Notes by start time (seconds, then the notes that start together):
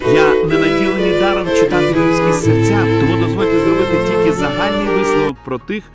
0.00 A3 D#4 F#4 B4
0.49 G3 E4 B4 E5
0.96 G#3 F4 D5
1.44 A3 E4 A4 C5
1.67 D3 F4 B4 D5
1.92 E3 E4 G#4 B4
2.20 D4
2.40 A2 C4 E4 A4
3.36 A3 E4 A4 C5
3.62 G3
3.88 F3 A3
4.35 F#3 D4 D5
4.82 G3 G4 A#4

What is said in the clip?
Я не наділений даром читати людські серця, тому дозвольте зробити тільки загальний висновок про тих,